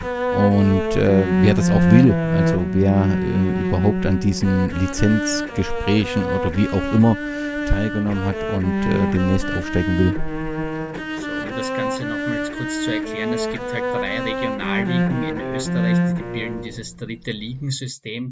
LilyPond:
\new Staff \with { instrumentName = "cello" } { \time 4/4 \tempo 4 = 115 b4 a4 fis4 f4 | e4 fis2.~ | fis8 b8 cis'8 d'4 ais4 b8~ | b8 cis'4 d'2 ais8 |
a8 g4 c'8 d'8 dis'4 dis8~ | dis4 dis'8 d'8 c'4 d'4 | dis'4 a4 b4 c'4 | g8 f8 dis8 c8 f4 ais,4 | }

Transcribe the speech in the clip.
und äh, wer das auch will, also wer äh, überhaupt an diesen Lizenzgesprächen oder wie auch immer teilgenommen hat und äh, demnächst aufsteigen will? So, um das Ganze nochmals kurz zu erklären, es gibt halt drei Regionalligen in Österreich, die, bilden dieses dritte Ligensystem.